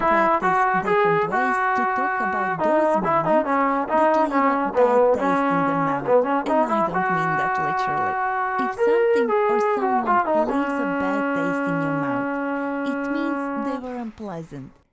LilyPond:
\new Staff \with { instrumentName = "trombone" } { \time 4/4 \tempo 4 = 139 e'4 fis'4 gis'4 fis'4~ | fis'2 dis'4 e'8 dis'8 | cis'4 dis'4 cis'4 b4 | cis'2 b8 cis'8 dis'8 e'8 |
fis'1~ | fis'16 ais'4~ ais'16 gis'4~ gis'16 fis'8 f'8 dis'16~ | dis'16 cis'2.~ cis'8.~ | cis'1 | }